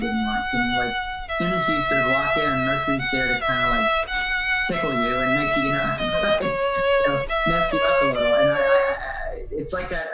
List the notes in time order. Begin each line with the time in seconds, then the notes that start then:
0.00 F#5
1.28 E5
2.98 F#5
3.40 E5
4.07 F#5
4.72 E5
5.97 D#5
6.41 C#5
7.28 E5
7.71 C#5
8.14 D5
8.54 C#5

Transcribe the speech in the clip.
didn't like. You know, like as soon as you sort of lock in, Mercury's there to kind of like tickle you and make you, you know, like, you know mess you up a little. And I, I, I it's like that